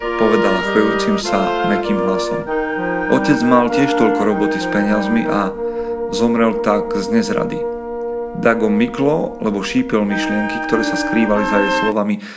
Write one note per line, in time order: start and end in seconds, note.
0.00 0.61 A#3
0.00 0.63 F4
0.00 1.22 A#4
0.00 0.61 D5
0.61 1.22 G3
0.61 1.21 G4
0.61 1.23 D#5
1.21 1.83 A3
1.21 2.43 F4
1.21 1.84 C5
1.21 1.83 F5
1.83 2.44 A#3
1.83 11.33 A#4
1.83 2.44 D5
2.45 2.76 D#3
2.45 3.68 D#4
2.45 3.65 G5
2.76 3.07 F3
3.07 3.37 G3
3.38 3.68 D#3
3.65 4.28 A#3
3.65 4.29 D4
3.65 4.26 F5
4.28 4.58 D#3
4.28 5.51 D#4
4.28 5.50 G5
4.58 4.88 F3
4.88 5.19 G3
5.22 5.51 D#3
5.50 10.07 A#3
5.50 10.09 D4
5.50 10.07 F5
10.07 10.68 D#4
10.07 11.92 D#4
10.07 11.30 G5
10.70 11.32 D4
11.32 11.92 C4
11.32 11.92 C5
11.32 11.92 A5